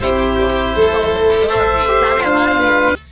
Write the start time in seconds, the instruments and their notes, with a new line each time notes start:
0.00 tuba C4, trombone E4, violin G4, oboe C5
0.75 tuba A3, violin A4
1.48 trombone A4, violin C5, oboe E5
1.88 trombone G4
2.20 tuba D4, trombone F4, oboe F5
2.58 violin B4